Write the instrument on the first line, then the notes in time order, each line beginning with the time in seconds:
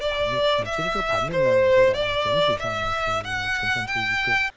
violin
0.00 D5
0.65 E5
1.32 C5
1.94 D5
2.59 E5
3.24 F#5
3.87 G5